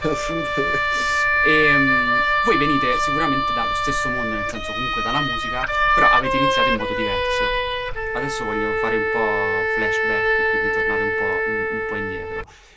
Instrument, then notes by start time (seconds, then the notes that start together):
oboe
0.00 D5
4.53 D#5
5.67 D5
6.23 C5
6.78 B4
7.95 A4